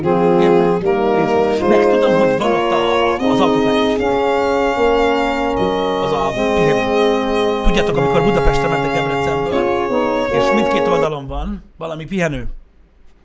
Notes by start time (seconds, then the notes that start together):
0.00 F3 C4 F4 G#4
0.81 G3 A#3 D#4 A#4
1.57 G#3 F4 C5
2.01 C4
2.39 A#3 F4 A#4 C#5
3.19 C4 D#4 G#4 D#5
3.97 C#4 F5
4.76 A#3 A#4
5.56 F#3 D#5
6.32 G#3 C4 G#4
7.92 C#3 C#4 F5
9.50 C#4 F4 C#5
9.88 B3 D#4
10.29 A#3 C#4 F#4
10.70 G#4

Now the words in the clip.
Én, me- Én szeretem. meg tudom, hogy van ott a, a, az autópályán is. Az a pihenő. Tudjátok, amikor Budapestre mentek Debrecenből, és mindkét oldalon van valami pihenő.